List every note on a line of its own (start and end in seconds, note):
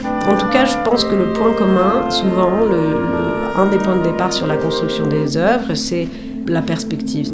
0.00 0.87 B3
0.00 0.88 D4
0.00 0.91 D5
0.00 0.46 G5
0.47 0.89 F5
0.87 1.31 C4
0.87 1.76 G4
0.87 2.64 C5
0.87 1.77 D#5
1.33 1.78 A#3
1.76 2.64 A3
1.76 3.52 F4
1.76 2.22 F5
2.22 2.66 D#5
2.64 3.08 A#3
2.64 5.28 A#4
2.64 3.55 D5
3.10 3.54 A3
3.54 4.42 G3
3.54 3.97 D#4
3.54 4.41 D#5
3.97 4.41 F4
4.41 5.33 D#3
4.41 5.32 G4
4.41 5.29 C5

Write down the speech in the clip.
en tout cas, je pense que le point commun, souvent, le, un des points de départ sur la construction des œuvres, c'est la perspective.